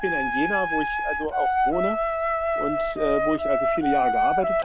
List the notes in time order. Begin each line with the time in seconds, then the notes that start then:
0.00 G#5
1.30 F#5
1.71 E5
2.95 D#5
3.37 E5
3.80 F#5
4.42 E5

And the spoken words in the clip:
bin in Jena, wo ich also auch wohne und äh, wo ich also viele Jahre gearbeitet